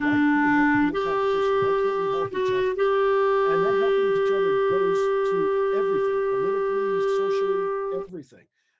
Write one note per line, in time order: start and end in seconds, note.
0.00 0.92 D4
0.92 2.30 G4
2.31 2.75 F#4
2.75 8.06 G4